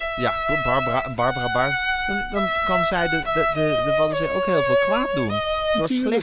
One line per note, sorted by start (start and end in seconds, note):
0.00 1.15 E5
1.18 2.35 F#5
2.35 2.94 E5
2.94 3.24 F#5
3.25 3.55 E5
3.55 4.12 D#5
4.12 5.29 C#5
5.29 5.86 D#5